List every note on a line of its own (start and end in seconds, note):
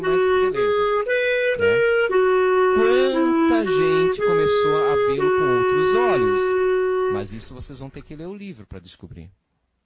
0.00 0.52 F#4
0.52 1.04 G#4
1.05 1.57 B4
1.58 2.09 A#4
2.09 3.11 F#4
3.11 3.63 E4
3.63 4.14 F#4
4.17 5.17 G#4
5.17 7.24 F#4